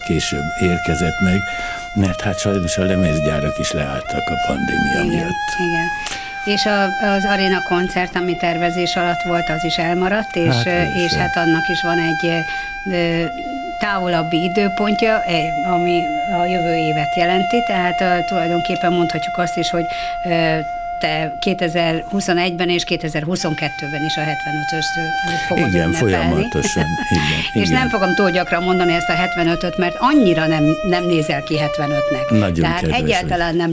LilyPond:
\new Staff \with { instrumentName = "violin" } { \time 4/4 \tempo 4 = 59 f''2 dis''2 | f''8 g''8 gis''4 g''2 | f''2 g''2~ | g''4 f''2.~ |
f''1~ | f''2. g''4~ | g''2 gis''4 g''4 | f''4 dis''2 d''4 | }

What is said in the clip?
később érkezett meg, mert hát sajnos a lemezgyárak is leálltak a pandémia igen, miatt. Igen. És a, az aréna koncert, ami tervezés alatt volt, az is elmaradt, és hát, és hát annak is van egy távolabbi időpontja, ami a jövő évet jelenti, tehát tulajdonképpen mondhatjuk azt is, hogy te 2021-ben és 2022-ben is a 75-ös fogod Igen, ünnepelni. folyamatosan. Igen, és igen. nem fogom túl gyakran mondani ezt a 75-öt, mert annyira nem, nem nézel ki 75-nek. Nagyon Tehát kedves egyáltalán nem